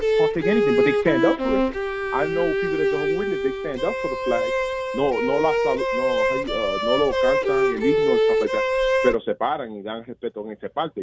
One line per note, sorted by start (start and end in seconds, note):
0.00 0.34 A4
0.41 1.05 G#4
1.05 1.38 E4
1.38 1.72 C4
1.73 3.75 G4
3.77 5.11 C5
5.11 5.77 A#4
5.77 6.44 C5
6.47 7.11 D5
7.11 7.43 C5
7.43 7.77 G4
7.80 8.46 A4
8.46 9.14 C5